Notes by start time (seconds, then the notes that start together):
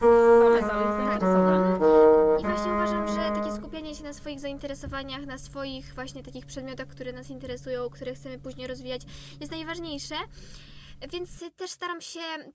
0.01 A#3
0.59 G#3
1.20 F#3
1.78 D#3
2.43 G#3
3.60 C#3